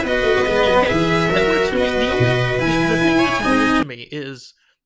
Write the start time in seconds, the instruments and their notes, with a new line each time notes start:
0.00 tuba B3, viola B4
0.06 cello F#4, violin D#5
0.22 tuba A3
0.37 tuba B3
0.45 tuba G#3, cello B3
0.65 tuba F#3
0.86 tuba E3, cello G#4, violin E5
1.29 tuba F#3, cello F#4, viola A#4
1.71 tuba B3, viola B4, violin D#5
2.19 tuba B2
2.58 tuba E3, cello E4, violin G#5
3.01 tuba E4
3.18 viola C#5
3.41 tuba C4, cello D#4, viola D#5